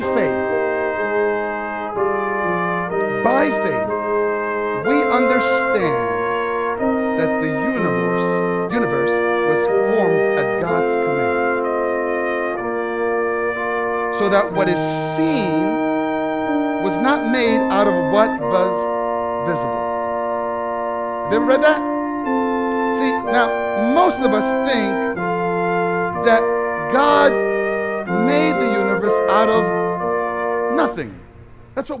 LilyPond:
<<
  \new Staff \with { instrumentName = "trumpet" } { \time 4/4 \tempo 4 = 62 c''2 d''4 dis''4 | c''4 f''4 cis''4 dis''4~ | dis''4 d''4 dis''4 f''4 | dis''4 d''2 g''4~ |
g''2 a''4 ais''4~ | ais''2. a''4 | g''2 f''4 d''4 | dis''4 f''4 dis''4 d''4 | }
  \new Staff \with { instrumentName = "horn" } { \time 4/4 g'4 gis'2 ais'4 | gis'4 c''4 ais'2 | a'4 f'4 g'4 f'4~ | f'2 ais'2~ |
ais'2 c''4 d''4~ | d''2. a'4 | d''4 c''8 ais'8 a'4 ais'4~ | ais'4 a'8 ais'8 c''8 a'8 ais'4 | }
  \new Staff \with { instrumentName = "trombone" } { \time 4/4 dis'2 f'4 dis'4~ | dis'4 c'4 f'4 dis'4 | c'4 ais2 c'4~ | c'4 ais4 f'4 dis'4~ |
dis'2. f'4~ | f'1~ | f'4 e'4 f'2 | g'4 c'4 f'2 | }
  \new Staff \with { instrumentName = "tuba" } { \time 4/4 c'8 ais8 gis4 g8 f8 g4 | gis4 a4 ais4 c'4 | f4 ais4 g4 a4~ | a4 ais2 dis4 |
dis'4 d'4 c'4 ais4~ | ais2 d'4 c'4 | ais4 c'4 f4 ais4 | g4 f8 g8 a8 f8 ais4 | }
>>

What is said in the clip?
faith by faith, we understand that the universe, universe was formed at God's command. So that what is seen was not made out of what was visible. Have you ever read that? See, now, most of us think that God made the universe out of nothing. That's what